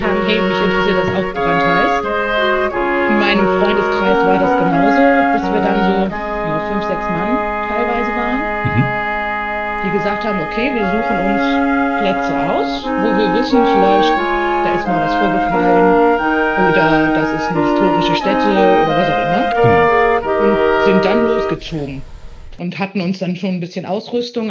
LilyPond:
<<
  \new Staff \with { instrumentName = "flute" } { \time 4/4 \tempo 4 = 89 cis''2 f''4 dis''4 | cis''2 fis''4 f''4 | fis''4 dis''2.~ | dis''1 |
f''2. gis''4 | g''4 gis''4 f''2 | g''4. gis''8 ais''4 gis''8 g''8 | f''2 dis''2 | }
  \new Staff \with { instrumentName = "oboe" } { \time 4/4 ais'2 cis''4 c''4 | gis'4 ais'2 gis'4 | ais'4 gis'2.~ | gis'1~ |
gis'1 | cis''2 c''4 ais'4~ | ais'2. dis''4~ | dis''4 d''4 ais'2 | }
  \new Staff \with { instrumentName = "clarinet" } { \time 4/4 fis'2 gis'4. fis'8 | f'4 fis'4 cis'2~ | cis'4 c'2.~ | c'1 |
cis'2. dis'4 | cis'8 dis'8 f'4 dis'4 d'4 | dis'2 f'4 dis'4 | c''4 ais'8 gis'8 g'2 | }
  \new Staff \with { instrumentName = "bassoon" } { \time 4/4 fis2 cis4 gis4 | cis4 fis8 gis8 ais8 b8 cis'4 | fis4 gis2.~ | gis1 |
cis'2 cis4 c'4 | ais4 gis2 ais4 | dis4 dis'4 d'4 c'8 ais8 | gis4 ais4 dis2 | }
>>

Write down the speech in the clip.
haben, hey, mich interessiert das auch brandheiß. In meinem Freundeskreis war das genauso, bis wir dann so ja, fünf, sechs Mann teilweise waren, mhm. die gesagt haben, okay, wir suchen uns Plätze aus, wo wir wissen, vielleicht da ist mal was vorgefallen oder das ist eine historische Stätte oder was auch immer. Genau. Und sind dann losgezogen und hatten uns dann schon ein bisschen Ausrüstung.